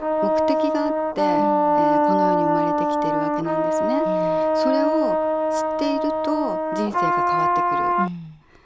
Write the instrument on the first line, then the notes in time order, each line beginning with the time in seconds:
trombone
0.00 D#4
1.15 D4
3.44 D#4
6.94 F4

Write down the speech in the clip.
目的があって、うん、えー、この世に生まれてきているわけなんですね。うん、それを知っていると人生が変わってくる、うん、